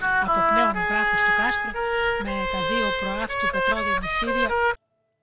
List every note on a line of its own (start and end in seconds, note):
0.00 0.25 F#4
0.26 0.74 E4
0.74 1.74 G#4
1.74 2.24 A#4
2.26 3.26 C5
3.28 3.52 C#5
3.52 3.75 C5
3.75 4.00 C#5
4.02 4.26 D#5
4.26 4.48 C5
4.48 4.73 A#4